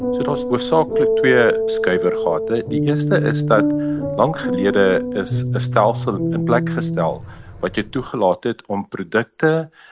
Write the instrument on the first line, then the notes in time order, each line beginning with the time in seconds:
tuba
0.00 B3
0.89 A3
2.67 D3
3.53 D4
3.99 C#4
4.42 B3
5.29 B2
6.16 E3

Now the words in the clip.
So daar's hoofsaaklik twee skuiwergate. Die eerste is dat lank gelede is 'n stelsel in plek gestel wat jy toegelaat het om produkte